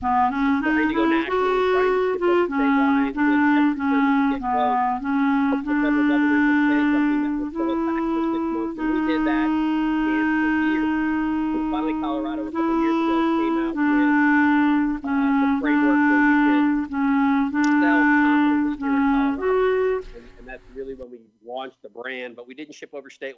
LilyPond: \new Staff \with { instrumentName = "clarinet" } { \time 4/4 \tempo 4 = 96 b8 cis'8 dis'8 e'8 fis'4. f'8 | cis'4 d'4 cis'4 b4 | cis'4 d'2. | e'2 dis'2~ |
dis'1 | e'2 d'2 | cis'4 d'2 cis'4 | d'2 cis'4 fis'4 | }